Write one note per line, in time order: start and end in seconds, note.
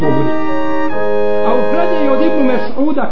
0.00 0.90 D#4
0.00 0.90 G4
0.00 0.45 D#5
0.00 0.89 A#5
0.45 0.90 C#5
0.89 2.70 G#3
0.89 2.70 D#4
0.89 2.70 C5
0.89 2.68 G#5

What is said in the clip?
govorite. A u predaji od Ibnu Mesauda